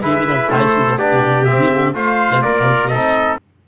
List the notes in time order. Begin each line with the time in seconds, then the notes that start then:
0.00 G#3 E4 B4 E5
0.49 A3 A4 C5
0.97 B3 D4 G4 D5
1.44 C4 E5
1.94 A3 F4 C5 F5
2.41 A#3 A#4 D5
2.87 C4 D#4 A4 D#5